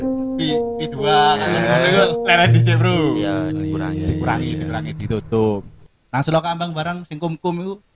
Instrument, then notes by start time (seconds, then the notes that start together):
tuba
0.00 C4
0.48 A#3
0.96 G#3
1.44 F3
1.93 A#3
2.44 A#2
2.90 D#3